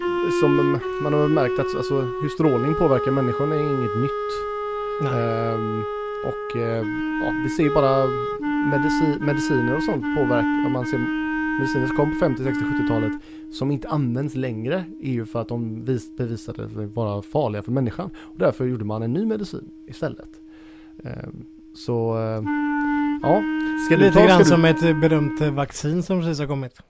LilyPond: \new Staff \with { instrumentName = "clarinet" } { \time 4/4 \tempo 4 = 75 f'4 fis'2 gis'4~ | gis'1~ | gis'8 dis'4 gis'4 d'4 dis'8~ | dis'8 d'4 dis'2 d'8~ |
d'8 dis'2.~ dis'8~ | dis'1~ | dis'1 | d'4 dis'2. | }